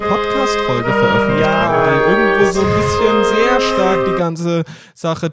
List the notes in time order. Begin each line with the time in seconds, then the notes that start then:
0.00 G#3 G#4 C5 D#5
0.83 G3 A#4
1.28 C5
1.67 D#3 G#4 C#5 G5
2.12 G4
2.53 G#3 G#4 C5 D#5
2.97 A#3
3.37 C4
3.79 G4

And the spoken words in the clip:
Podcast Folge veröffentlicht Ja, worden, die irgendwo so ein bisschen sehr stark die ganze Sache